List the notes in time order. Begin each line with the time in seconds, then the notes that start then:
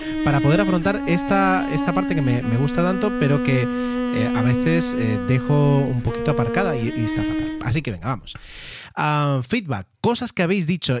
0.00 D#4
0.82 C#4
2.41 B3
6.08 A#3
6.86 D#4